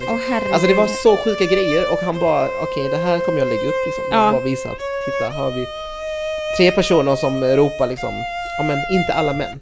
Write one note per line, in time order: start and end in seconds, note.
0.00 1.05 C5
1.05 2.11 D5
2.13 4.78 C5
4.78 5.30 C#5
5.30 7.95 D#5
7.96 9.55 F5